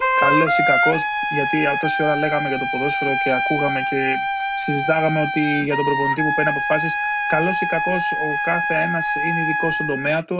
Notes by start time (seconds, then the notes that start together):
0.00 C5
0.45 F5
0.92 G#5
1.83 G5
5.70 A#5
6.16 G#5